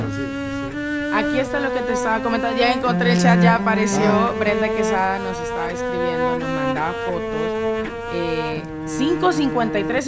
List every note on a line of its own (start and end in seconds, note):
0.00 0.71 C#4
0.72 1.42 D4
1.42 2.11 B3
2.11 2.82 C4
2.87 3.56 F3
3.56 4.27 G3
4.28 4.98 A3
4.98 5.70 A#3
5.70 6.41 B3
6.41 6.76 C4
6.79 7.13 A#3
7.13 7.84 A3
7.87 8.56 A#3
8.56 9.99 D#3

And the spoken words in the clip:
Sí, sí. Aquí está lo que te estaba comentando. Ya encontré el chat, ya apareció. Ah. Brenda Quesada nos estaba escribiendo, nos mandaba fotos. Eh, 5.53